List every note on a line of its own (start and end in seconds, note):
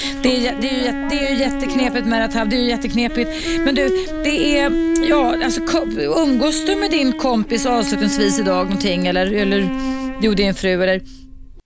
0.00 3.08 C#4
3.08 3.39 D#4
3.44 3.72 E4
3.72 4.04 F#4
4.05 4.36 D#4
4.36 6.22 E4
6.22 7.47 D#4
7.47 9.34 C#4
9.34 10.59 C4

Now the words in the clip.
Det, är, det, är ju, det är ju jätteknepigt med det är ju jätteknepigt. Men du, det är, ja, alltså, umgås du med din kompis avslutningsvis idag någonting eller, eller du och din fru eller?